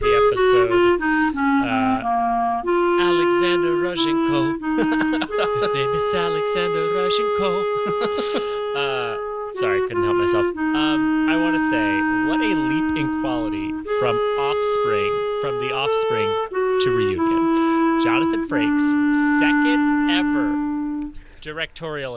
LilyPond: \new Staff \with { instrumentName = "clarinet" } { \time 4/4 \tempo 4 = 91 gis'8 fis'8 f'8 dis'8 cis'8 c'8 ais4 | f'2 e'4 dis'4 | gis'1~ | gis'2~ gis'8 fis'8 f'4 |
dis'1~ | dis'4 gis'2. | a'4 fis'4 e'2 | d'1 | }